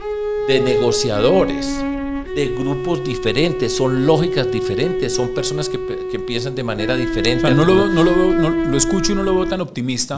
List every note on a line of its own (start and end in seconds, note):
0.00 1.12 G#4
1.12 2.25 C#4
2.25 6.76 F#4
6.76 9.59 E4